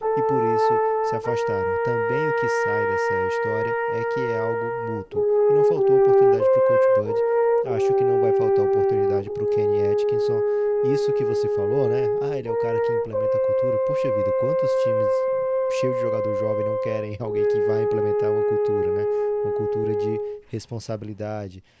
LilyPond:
\new Staff \with { instrumentName = "horn" } { \time 4/4 \tempo 4 = 94 a'2 ais'2~ | ais'1 | gis'4 g'4 c''4 ais'4 | g'2~ g'8 gis'4.~ |
gis'2.~ gis'8 ais'8~ | ais'8 c''2.~ c''8~ | c''2. gis'4~ | gis'1 | }